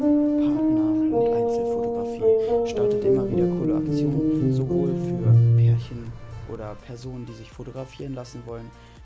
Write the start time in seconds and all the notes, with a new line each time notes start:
0.00 D4
0.54 D#4
1.11 A#3
2.20 A3
2.47 A#3
2.73 G#3
3.03 G3
3.32 F3
3.59 D#3
3.86 D3
4.14 D#3
4.40 C3
4.69 F3
5.23 A#2